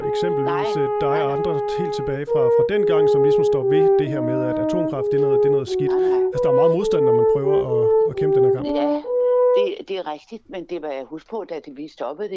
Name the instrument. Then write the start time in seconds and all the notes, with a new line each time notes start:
horn
0.00 G#4
2.27 A#4
2.69 G#4
3.60 G4
4.04 D#4
4.95 G#4
5.66 F#4
6.33 B4
6.78 A4
7.42 G4
7.67 A4
8.13 G4
8.58 D4
9.04 B4